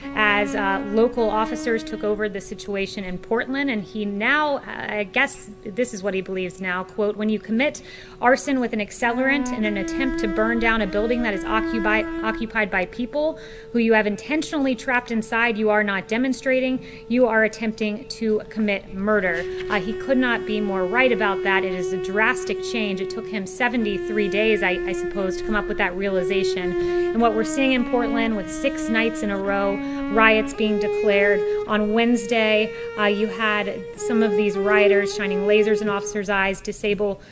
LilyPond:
\new Staff \with { instrumentName = "viola" } { \time 4/4 \tempo 4 = 53 cis'4 dis'4 fis'2~ | fis'1 | b8 e'4 dis'8 e'4 a'4~ | a'1~ |
a'4 fis'2.~ | fis'4 f'2 fis'8 f'8 | dis'8 cis'8 dis'4 cis'4 gis'4 | ais'2 gis'8 g'8 gis'4 | }